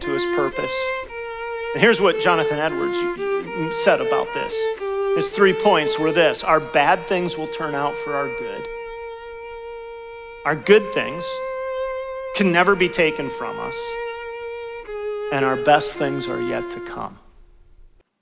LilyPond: \new Staff \with { instrumentName = "violin" } { \time 4/4 \tempo 4 = 113 f'4 c''4 ais'2 | a'4 f'4 g'8 ais'4 a'8 | ais'8 a'8 g'4 a'2 | ais'1~ |
ais'1 | c''1 | ais'1 | gis'2 f'2 | }